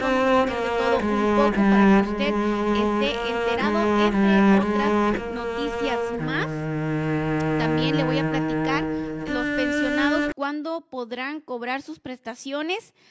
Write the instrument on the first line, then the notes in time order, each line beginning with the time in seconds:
cello
0.00 C4
0.47 A#3
1.00 G#3
1.55 G3
2.04 G#3
3.07 A#3
3.61 G#3
4.11 G3
4.61 G#3
5.17 A#3
6.18 D#3
9.27 D4